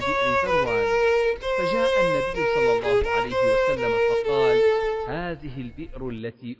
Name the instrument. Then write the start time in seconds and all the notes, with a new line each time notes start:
violin
0.00 C#5
0.46 B4
0.65 A#4
1.42 C5
2.34 A#4
2.83 G#4
3.03 A#4
3.30 C5
3.76 A#4
4.23 A4